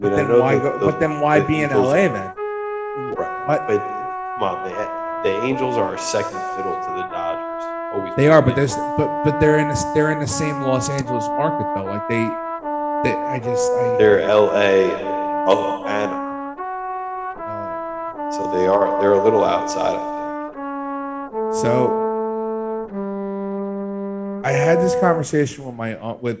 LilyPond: \new Staff \with { instrumentName = "trombone" } { \time 4/4 \tempo 4 = 76 fis'2. gis'4 | fis'2 e'4 d'8 e'8 | fis'4 e'2 d'4~ | d'4 cis'4 d'4 e'4 |
d'4 b4 e'4 d'4 | cis'4 fis'4 e'4 d'4~ | d'2 cis'4 a4~ | a4 g2 b4 | }